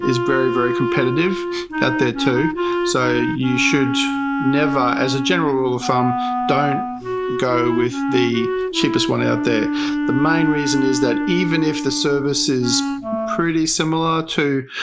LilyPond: \new Staff \with { instrumentName = "clarinet" } { \time 4/4 \tempo 4 = 143 f'1 | dis'4 cis'8 dis'8 f'4 dis'4 | cis'1~ | cis'4.~ cis'16 b2~ b16~ |
b8. fis'4 e'4 cis'4 fis'16~ | fis'8. e'4 d'2~ d'16~ | d'1~ | d'2 cis'4 a4 | }